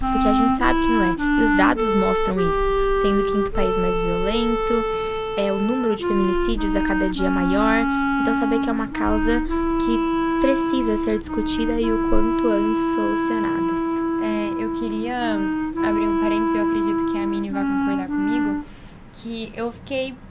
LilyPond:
\new Staff \with { instrumentName = "clarinet" } { \time 4/4 \tempo 4 = 103 c'4 e'4 d'4 a'4 | g'2 a'2~ | a'2~ a'16 f'4 dis'8.~ | dis'16 cis'2. dis'8.~ |
dis'16 e'2. dis'8.~ | dis'16 e'2.~ e'8.~ | e'2 dis'4 e'4~ | e'2 cis'4 d'4 | }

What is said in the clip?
porque a gente sabe que não é. E os dados mostram isso, sendo o quinto país mais violento, é o número de feminicídios a cada dia maior. Então saber que é uma causa que precisa ser discutida e o quanto antes solucionada. É, eu queria abrir um parênteses, eu acredito que a Mini vai concordar comigo, que eu fiquei